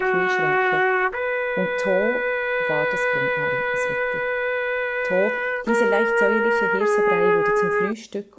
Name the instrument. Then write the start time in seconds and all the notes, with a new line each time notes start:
trumpet
0.00 F#4
1.13 B4
5.67 A#4
6.80 G#4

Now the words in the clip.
Kühlschränke. Und To war das Grundnahrungsmittel. To, dieser leicht säuerliche Hirsebrei wurde zum Frühstück